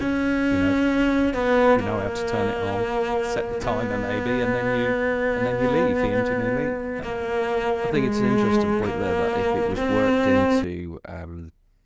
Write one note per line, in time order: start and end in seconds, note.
0.00 1.34 C#4
1.34 1.79 B3
1.79 3.61 A#3
3.63 7.02 B3
7.02 7.93 A#3
7.93 8.84 G#3
8.84 9.75 A#3
9.76 10.64 C4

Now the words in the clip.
you know, you know how to turn it on, set the timer maybe, and then you and then you leave. The engineer leaves, don't they? I think it's an interesting point there that if it was worked into, um,